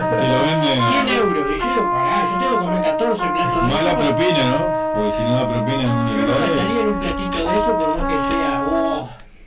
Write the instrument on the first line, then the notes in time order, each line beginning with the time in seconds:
trombone
0.00 D#4
0.78 F4
1.08 G4
1.60 F4
2.65 D#4
3.18 F4
3.71 D#4
5.85 C#4
7.46 D#4
7.98 C#4